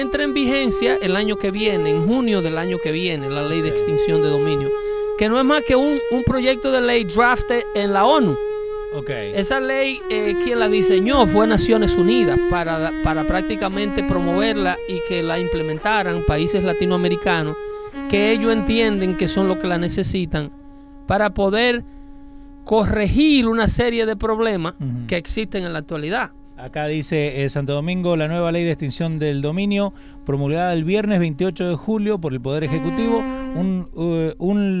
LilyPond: \new Staff \with { instrumentName = "viola" } { \time 4/4 \tempo 4 = 57 g'4. gis'8 ais'4 gis'4~ | gis'4 ais'4 gis'2~ | gis'4. fis'16 f'16 fis'8 dis'8 f'4 | dis'4 cis'4 ais'4 gis'4~ |
gis'4 cis'4 dis'4 cis'4~ | cis'1~ | cis'1~ | cis'2. c'4 | }